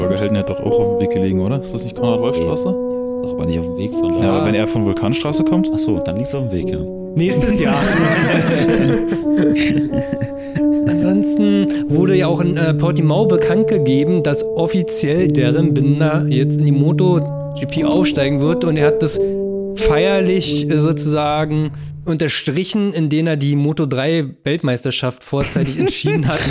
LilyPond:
\new Staff \with { instrumentName = "tuba" } { \time 4/4 \tempo 4 = 91 cis'4 ais4 fis4 b4~ | b2 e'2 | dis'4 cis'4 fis4 b4 | e4 e'4 d'4 cis'4 |
d'2 d2 | a2. d4~ | d2 cis'4 d'8 cis'8 | b8 a8 g4 a4 d4 | }